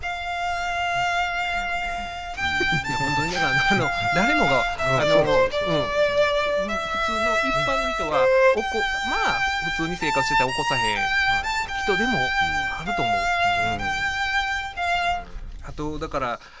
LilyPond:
\new Staff \with { instrumentName = "violin" } { \time 4/4 \tempo 4 = 126 f''1~ | f''4 g''4 a''4 g''4 | f''2 e''8 d''8 c''8 d''8~ | d''2 e''2~ |
e''4 c''4 g''2~ | g''4 a''4 ais''4 g''4 | a''8 g''2~ g''8 f''4~ | f''4 g''2 f''4 | }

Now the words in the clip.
なんやろね。いや本当にだからあの誰もがうん。あの普通の一般の人はおこまあ普通に生活してたら起こさへん。はいはい。人でもうん。あると思う。ううん。んうん。あとだから